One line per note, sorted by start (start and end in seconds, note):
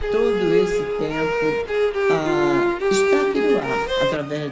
0.01 1.09 G#4
1.09 1.64 A#4
1.67 1.94 G#4
1.94 2.21 G4
2.25 2.80 F4
2.80 3.34 G4
3.34 3.62 G#4
3.63 3.87 A#4
3.87 4.14 C5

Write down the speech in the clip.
todo esse tempo a estar aqui no ar, através